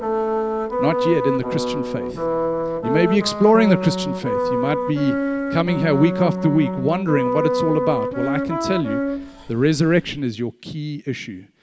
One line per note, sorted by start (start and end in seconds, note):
0.00 0.69 A3
0.69 1.40 B3
1.41 2.11 B2
2.15 2.81 E3
2.81 3.17 A3
3.19 3.52 G#3
3.52 4.22 F#3
4.22 4.93 B3
4.93 5.64 C#4
5.65 7.05 F#3
7.05 8.11 B3
8.11 8.46 C#4
8.49 8.83 E4
8.83 9.18 C#4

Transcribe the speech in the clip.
not yet in the Christian faith. You may be exploring the Christian faith. You might be coming here week after week wondering what it's all about. Well, I can tell you the resurrection is your key issue.